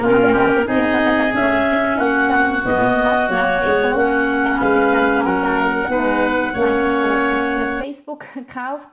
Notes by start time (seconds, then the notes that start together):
0.00 A#3 C#4 F4 A#4
0.32 G4
0.63 C4 D#4 G#4 D#5
1.32 C#4 E5
1.98 A#3 F#4 F#5
2.64 B3 D#5
3.28 F#3 A#3 C#5
3.62 G#3 B3
3.94 A#3 C#4 F#5
4.59 G#3 B4 F5
5.24 F#3 A#4 F#5
5.87 B3 D#4 B4
6.53 A#3 C#4 C#5